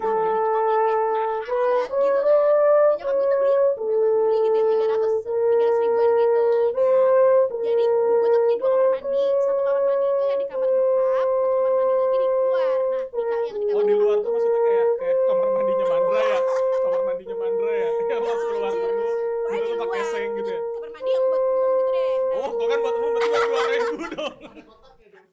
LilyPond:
\new Staff \with { instrumentName = "horn" } { \time 4/4 \tempo 4 = 80 a'2 b'8 cis''8 d''4 | cis''4 a'2 ais'4~ | ais'4 c''4 ais'4. c''8 | cis''2 c''2~ |
c''4. ais'8 gis'4 ais'4 | c''2. ais'4~ | ais'1 | c''2 ais'2 | }